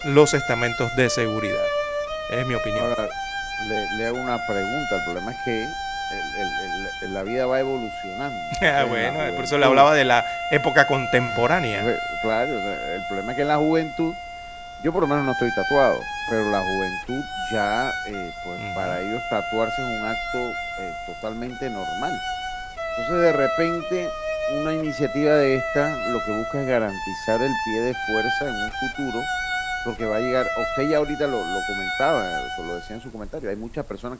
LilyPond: \new Staff \with { instrumentName = "violin" } { \time 4/4 \tempo 4 = 58 f''4 d''4 dis''4 g''4 | f''4 g''2 f''4~ | f''1~ | f''2~ f''8 g''4 gis''8~ |
gis''8 fis''4 f''2~ f''8~ | f''8. fis''4~ fis''16 e''4 dis''4 | e''2 a''4 g''8 fis''16 g''16 | fis''4 e''4 fis''2 | }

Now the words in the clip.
los estamentos de seguridad. Es mi opinión. Ahora, le, hago una pregunta. El problema es que la vida va evolucionando. Ah, bueno, por eso le hablaba de la época contemporánea. Claro, el problema es que en la juventud, yo por lo menos no estoy tatuado, pero la juventud ya, eh, pues para ellos tatuarse es un acto eh, totalmente normal. Entonces de repente una iniciativa de esta lo que busca es garantizar el pie de fuerza en un futuro, porque va a llegar, usted ya ahorita lo, comentaba, lo decía en su comentario, hay muchas personas